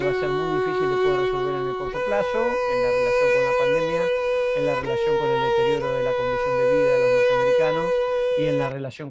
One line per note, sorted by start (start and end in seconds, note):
0.00 1.93 F#4
1.93 4.83 B4
4.84 5.80 A#4
5.80 8.71 B4